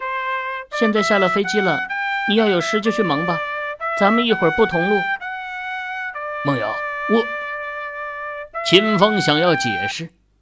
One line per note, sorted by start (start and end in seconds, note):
0.00 0.68 C5
0.71 0.94 D5
0.94 1.41 E5
1.43 1.89 F#5
1.89 2.36 G5
2.36 2.59 F#5
2.59 2.82 E5
2.84 3.79 D5
3.79 4.26 E5
4.28 4.71 F#5
4.71 5.18 G5
5.20 6.14 F#5
6.14 8.50 D5
8.53 9.00 E5
9.00 9.46 F#5
9.46 9.91 G5